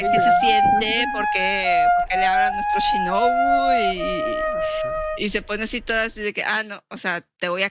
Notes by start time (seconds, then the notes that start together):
0.00 F5
0.39 G5
0.83 G#5
1.63 F5
2.08 F#5
2.50 G#5
3.10 F5
3.96 D#5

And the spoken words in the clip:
se siente porque, porque le habla a nuestro Shinobu y, Ajá. y se pone así toda así de que, ah, no, o sea, te voy a